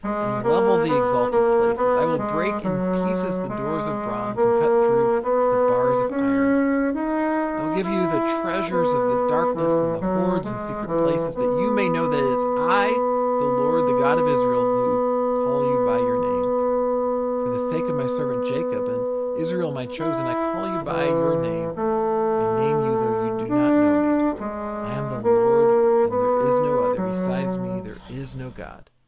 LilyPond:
\new Staff \with { instrumentName = "bassoon" } { \time 4/4 \tempo 4 = 69 gis8 ais8 b8 ais8 b8 gis8 fis4 | gis4 ais4 b4 cis'4 | dis'4 e'4 b4 e8 fis8 | gis8 e8 b2.~ |
b1~ | b2. e'4 | e4 a2 d'4 | gis4 ais4 b4 fis4 | }